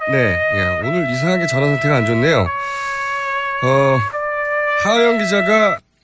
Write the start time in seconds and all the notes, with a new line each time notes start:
0.00 D#5
0.83 E5
2.45 C#5
4.12 D5
4.95 E5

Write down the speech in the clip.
네, 예, 오늘 이상하게 전화 상태가 안 좋네요. 어, 하영 기자가